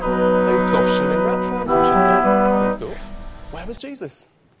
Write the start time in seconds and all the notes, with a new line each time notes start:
0.00 B2 F#3 D#4 B4
1.65 E3 B3 E4 G4
1.93 F#3
2.22 G3 B4
2.49 D#4